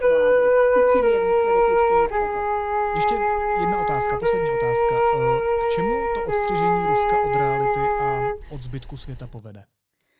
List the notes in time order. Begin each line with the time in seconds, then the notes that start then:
0.00 B4
1.02 A#4
2.10 G#4
4.21 A#4
6.27 G#4